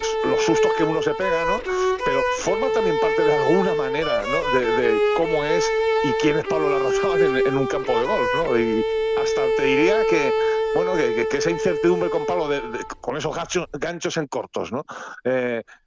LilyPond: \new Staff \with { instrumentName = "violin" } { \time 4/4 \tempo 4 = 149 a'2. b'4 | fis'4 b'4 a'2~ | a'2 d''8 cis''8 b'8 a'8 | gis'4 a'2. |
g'2.~ g'8 a'8 | b'4 a'2.~ | a'1~ | a'1 | }